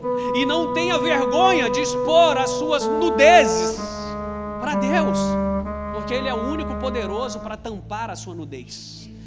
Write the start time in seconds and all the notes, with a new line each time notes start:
0.00 B3
2.78 A3
3.76 G#3
4.70 G3
5.63 G#3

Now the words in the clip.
E não tenha vergonha de expor as suas nudezes para Deus, porque Ele é o único poderoso para tampar a sua nudez.